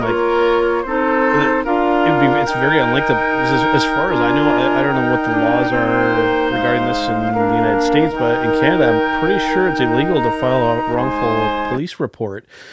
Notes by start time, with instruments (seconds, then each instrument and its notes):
0.00 bassoon A#3, clarinet F4, oboe A#4, flute C#5
0.82 bassoon C4, clarinet D#4, oboe A4, flute C5
1.64 bassoon D4, clarinet F4, oboe A#4, flute F5
2.46 bassoon D#4, clarinet D#4, flute G5
4.07 bassoon D4, clarinet F4, flute G#5
4.86 clarinet D#4, bassoon D#4, flute G5
5.31 bassoon D4
5.70 bassoon C4, oboe C5
6.12 bassoon A#3
6.50 bassoon G#3, flute F5
7.32 bassoon A#3, clarinet D4, oboe A#4
8.09 bassoon D#3, clarinet D#4
8.16 flute G5
9.76 bassoon D#4
10.16 flute A#5
10.96 bassoon G#3, oboe C5, flute G#5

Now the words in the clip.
like, uh, it would be it's very unlikely because as, as, far as I know, I, I, don't know what the laws are regarding this in the United States, but in Canada, I'm pretty sure it's illegal to file a wrongful police report.